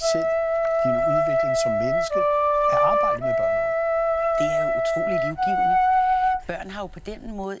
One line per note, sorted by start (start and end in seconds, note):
0.00 2.10 E5
2.10 3.17 D5
3.19 5.34 E5
5.35 6.42 F#5